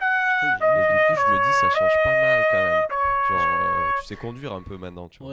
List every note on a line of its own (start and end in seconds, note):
0.00 0.58 F#5
0.60 1.16 D#5
1.16 1.74 C#5
1.74 2.89 D#5
2.90 4.05 C#5